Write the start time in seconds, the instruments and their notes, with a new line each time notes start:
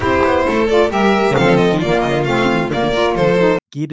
0.00 double bass C4, saxophone E4, violin G4 C5
0.23 double bass B3
0.46 double bass A3, violin A4
0.67 saxophone F4, violin D5
0.89 double bass G3, saxophone G4, violin A#4 E5
1.35 double bass F3, saxophone C4, violin A4 F5
1.56 violin D#5
1.77 double bass A#3, saxophone A#3, violin F4 D5
2.00 violin D#5
2.24 double bass A3, saxophone C4, violin F5
2.70 saxophone A#3, double bass A#3, violin D5
2.91 saxophone F4, violin A#4
3.15 double bass F3, violin A4 C5
3.38 saxophone D#4